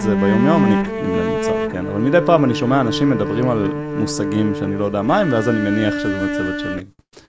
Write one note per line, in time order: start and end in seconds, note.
0.00 0.85 G3
0.85 1.70 A3
1.71 5.09 D3
5.09 6.78 D4